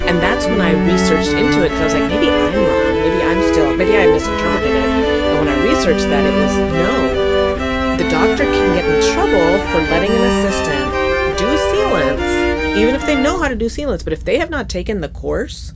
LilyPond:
<<
  \new Staff \with { instrumentName = "violin" } { \time 4/4 \tempo 4 = 143 d''2 e''4 fis''4 | e''4 d''4 c''4 b'4~ | b'4 a'4 e''2 | d''4 e''4 d''2 |
e''4 d''4 e''4 fis''4 | g''2 fis''4 g''4 | ais''4 a''4 g''4 d''4 | dis''4 f''4 g''4 f''4 | }
  \new Staff \with { instrumentName = "violin" } { \time 4/4 fis'8 g'8 a'2.~ | a'4. gis'8 a'2 | gis'4 a'4 b'4 a'4~ | a'8 g'2.~ g'8~ |
g'2. a'4 | g'4 a'2 ais'8 c''8 | d''4 dis''8 d''8 c''4 b'4 | c''4 ais'2. | }
  \new Staff \with { instrumentName = "viola" } { \time 4/4 d'2 cis'4 d'4 | cis'4 d'4 e'2~ | e'2~ e'8 d'8 c'4 | d'4. c'8 b2 |
c'4 g4 c'2 | d'4 a4 d'2 | g'1~ | g'4 f'4 dis'4 d'4 | }
  \new Staff \with { instrumentName = "cello" } { \time 4/4 b4 fis2 d4 | a4 b4 c'8 d'8 e'4~ | e'4 c'4 gis4 a4 | b4 c'4 g2 |
c'4 b4 c'4 a4 | b4 cis'4 d'4 ais8 a8 | g4 c'8 d'8 dis'8 f'8 g'4 | c'4 d'4 dis'4 ais4 | }
>>